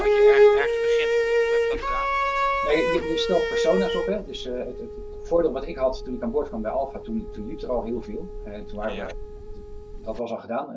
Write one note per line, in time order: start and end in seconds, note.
0.00 0.58 G#4
0.58 1.78 A#4
1.81 2.70 C#5
2.70 3.00 B4
3.01 4.20 A#4
4.20 10.19 G#4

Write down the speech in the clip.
moet je erg, ergens beginnen. Hoe, hoe heb je dat gedaan? Nee, je, je, stelt persona's op. Hè? Dus uh, het, het, voordeel wat ik had toen ik aan boord kwam bij Alfa, toen, toen liep er al heel veel. En toen waren ja. we, dat was al gedaan.